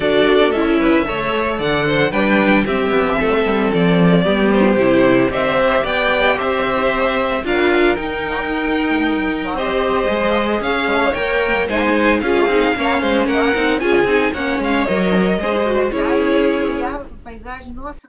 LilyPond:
<<
  \new Staff \with { instrumentName = "violin" } { \time 4/4 \tempo 4 = 113 d''4 e''2 fis''4 | g''4 e''2 d''4~ | d''8 c''4. e''4 g''4 | e''2 f''4 g''4~ |
g''2 dis''2 | f''4 g''4 gis''4 f''4~ | f''4 fis''4 gis''4 fis''8 f''8 | dis''2 cis''2 | }
  \new Staff \with { instrumentName = "violin" } { \time 4/4 a'4. b'8 cis''4 d''8 c''8 | b'4 g'4 a'2 | g'2 c''4 d''4 | c''2 ais'2~ |
ais'2 c''2 | cis''2 c''4 gis'4 | cis''8 c''8 ais'4 gis'4 cis''4~ | cis''4 c''4 gis'2 | }
  \new Staff \with { instrumentName = "viola" } { \time 4/4 fis'4 e'4 a'2 | d'4 c'2. | b4 e'4 g'2~ | g'2 f'4 dis'4~ |
dis'2 g'4 gis'4~ | gis'4 ais'4 dis'4 f'8 dis'8 | cis'4. dis'8 f'8 dis'8 cis'4 | ais'4 gis'8 fis'8 e'2 | }
  \new Staff \with { instrumentName = "cello" } { \time 4/4 d'4 cis'4 a4 d4 | g4 c'8 b8 a8 g8 f4 | g4 c4 c'4 b4 | c'2 d'4 dis'4~ |
dis'2 c'4 gis4 | cis'4 ais4 gis4 cis'8 c'8 | ais8 gis8 ais8 c'8 cis'8 c'8 ais8 gis8 | fis4 gis4 cis'2 | }
>>